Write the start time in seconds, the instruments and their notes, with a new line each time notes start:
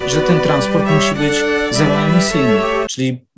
0.00 cello B3, viola F#4, violin B4 D5
0.56 cello G3, viola G4
0.85 violin C#5 E5
1.14 cello D4, viola A4, violin D5 F#5
1.73 cello G3, viola B4, violin E5
2.30 cello A3, viola A4, violin C#5
2.61 viola G4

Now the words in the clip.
że ten transport musi być zeroemisyjny, czyli